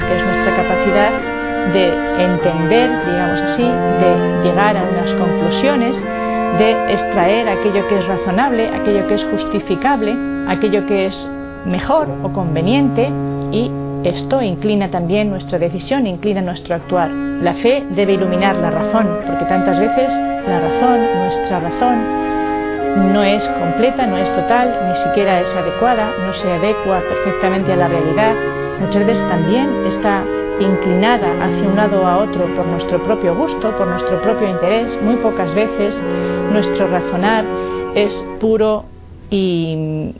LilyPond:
<<
  \new Staff \with { instrumentName = "flute" } { \time 4/4 \tempo 4 = 50 f''2 g''4 f''8 dis''8~ | dis''4 f''4 cis''4 dis''4 | f''1~ | f''2. dis''4 |
f''4 g''4 gis''4 f''4 | fis''8 f''8 dis''2 cis''4 | dis''8 cis''8 b'4 cis''4 ais'4 | dis''4 cis''4 b'4 ais'4 | }
  \new Staff \with { instrumentName = "violin" } { \time 4/4 c''4 ais'2 a'4 | ais'4 c''4 ais'4 gis'4~ | gis'1~ | gis'1~ |
gis'4 ais'4 gis'2 | cis''2 c''4 gis'4 | ais'4 gis'2 fis'4~ | fis'2 gis'4 fis'4 | }
  \new Staff \with { instrumentName = "cello" } { \time 4/4 f'8 c'8 d'4 dis'8 d'8 c'4 | g'4 f'2 dis'4 | cis'1~ | cis'2. gis4 |
cis'2 dis'4 cis'4~ | cis'4 ais'4 gis'8 fis'8 f'4 | dis'2 cis'2 | b4 cis'2. | }
  \new Staff \with { instrumentName = "double bass" } { \time 4/4 a4 ais4 dis4 f4 | g4 a4 ais4 c'4 | cis'2 cis2~ | cis2 cis'4 c'4 |
cis'4 ais4 c'4 cis'8 c'8 | ais8 gis8 fis4 gis4 cis4 | g4 gis8 fis8 f4 fis4 | b4 ais4 f4 fis4 | }
>>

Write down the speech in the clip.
que es nuestra capacidad de entender, digamos así, de llegar a unas conclusiones, de extraer aquello que es razonable, aquello que es justificable, aquello que es mejor o conveniente y esto inclina también nuestra decisión, inclina nuestro actuar. La fe debe iluminar la razón, porque tantas veces la razón, nuestra razón, no es completa, no es total, ni siquiera es adecuada, no se adecua perfectamente a la realidad. Muchas veces también está inclinada hacia un lado o a otro por nuestro propio gusto, por nuestro propio interés. Muy pocas veces nuestro razonar es puro e